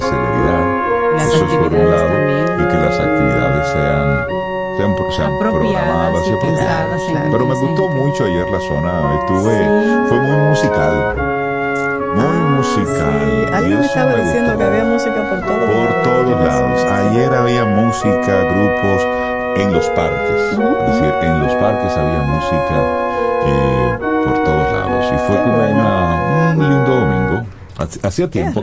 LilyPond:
<<
  \new Staff \with { instrumentName = "trumpet" } { \time 4/4 \tempo 4 = 70 cis''2 dis''4 f''4~ | f''4 ais''2.~ | ais''2. gis''4~ | gis''8 fis''8 f''4 cis''4 e''4 |
gis''4 fis''4 e''4 dis''4 | cis''4 dis''2 f''4 | fis''4 gis''2. | fis''4 gis''2 fis''4 | }
  \new Staff \with { instrumentName = "horn" } { \time 4/4 gis'4 ais'4 c''4 cis''4~ | cis''1~ | cis''1 | c''4 gis'2. |
cis''2 ais'4 b'4 | cis''4 b'2. | cis''4 dis''4 cis''4 b'4 | ais'4 dis''4 cis''8 b'8 ais'4 | }
  \new Staff \with { instrumentName = "trombone" } { \time 4/4 f'2 gis'2~ | gis'4 fis'2.~ | fis'2~ fis'8 f'8 dis'8 cis'8 | dis'4 cis'2. |
e'4 cis'4 fis'2~ | fis'2. gis'4 | fis'2 f'2 | fis'2 f'4 cis'4 | }
  \new Staff \with { instrumentName = "tuba" } { \time 4/4 cis'8 c'8 ais4 gis8 fis8 f8 dis8 | cis4 fis2.~ | fis2. gis4~ | gis4 cis4 cis'4 cis4 |
cis'4 ais4 fis4 b4 | ais4 b2 ais8 gis8 | ais4 b4 cis'8 b8 ais4 | dis'8 cis'8 b4 cis'4 fis4 | }
>>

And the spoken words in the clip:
celeridad. Y las eso es por un lado. también. Y que las actividades sean, sean, sean programadas y pensadas en- Pero me gustó gente. mucho ayer la zona. Estuve, Sí. fue muy musical. Muy Ah, musical. sí. Alguien me estaba diciendo gustó. que había música por todos por lados. ayer todos la lados. zona. Ayer había música, grupos en los parques. es decir, en los parques había música eh, por todos lados. Y fue Qué como bueno. una, un lindo domingo. Hac- Hacía tiempo